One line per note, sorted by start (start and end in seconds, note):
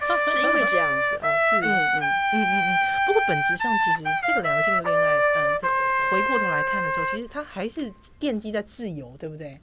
0.00 1.21 D5
1.22 1.61 E5
1.61 2.00 F#5
2.00 3.59 G5
3.59 3.99 A5
4.04 4.22 G5
4.22 4.42 F5
4.43 4.84 E5
4.85 5.62 D5
5.62 7.23 C5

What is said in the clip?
是因为这样子哦。是，嗯嗯嗯嗯嗯。不过本质上，其实这个良性的恋爱，呃，这回过头来看的时候，其实它还是奠基在自由，对不对？